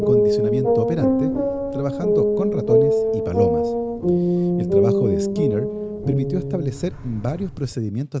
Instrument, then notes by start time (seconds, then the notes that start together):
tuba
0.00 G#3
0.64 A#3
1.00 C4
1.35 C#4
2.00 G#3
2.67 A3
3.33 A#3
4.02 F3
4.69 G3
5.35 G#3
6.05 C#3